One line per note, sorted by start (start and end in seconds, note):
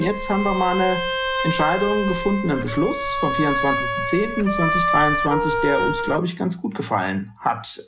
0.00 2.65 C5
2.66 4.43 C#5
4.45 5.29 D5
5.29 6.17 A#4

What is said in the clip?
Jetzt haben wir mal eine Entscheidung gefunden, einen Beschluss vom 24.10.2023, der uns, glaube ich, ganz gut gefallen hat.